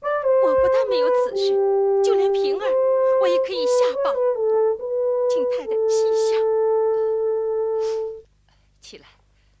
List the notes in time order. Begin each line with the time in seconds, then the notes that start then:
0.02 D5
0.23 C5
0.86 B4
1.31 G4
2.61 C5
3.51 B4
3.93 C#5
4.14 B4
4.35 A4
4.79 B4
5.64 A4